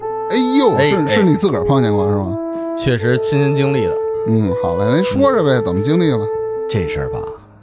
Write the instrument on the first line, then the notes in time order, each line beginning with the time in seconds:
horn
0.00 A4
1.48 G#4
2.21 E4
2.98 A4
4.43 B4
5.18 A4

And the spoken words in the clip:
哎呦，是是你自个儿碰见过是吗？确实亲身经历的。嗯，好嘞，那说说呗，怎么经历了？这事儿吧，